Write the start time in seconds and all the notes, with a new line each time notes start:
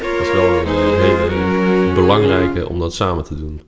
0.00 A#3 F4 A#4 C#5
0.63 G#3 D#4 G#4 C5
0.97 F4
1.27 F#3 C#4 F#4 A#4
1.93 C#3 G#4
2.26 F4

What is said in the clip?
Dat is wel een uh, hele belangrijke om dat samen te doen.